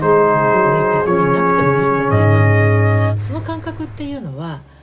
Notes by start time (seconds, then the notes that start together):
0.00 G#3 D#4 G#4 C5
0.52 F#3
1.05 F3 C#4 C#5
1.60 C#3
2.10 G#2 D#5